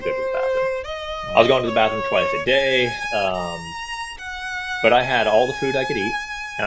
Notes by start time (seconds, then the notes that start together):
0.00 C5
0.83 D#5
1.67 C#5
2.46 G#5
3.34 A#5
4.17 F#5
5.00 G#5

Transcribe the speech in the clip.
go to the bathroom. Wow. I was going to the bathroom twice a day, um, but I had all the food I could eat, and